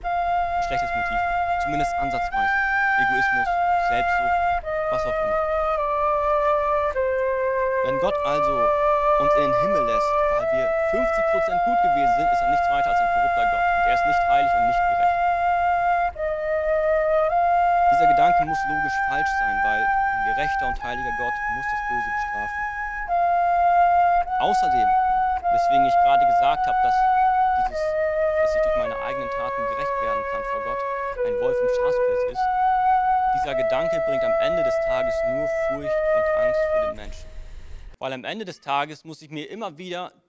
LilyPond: \new Staff \with { instrumentName = "flute" } { \time 4/4 \tempo 4 = 52 f''2 g''4 f''4 | dis''4 d''4 c''4 d''4~ | d''4 e''4 f''2~ | f''2 dis''4 f''4 |
g''2 gis''2 | f''4 fis''4 f''4 fis''4 | dis''4 cis''2 b'4 | fis''4 e''2 dis''4 | }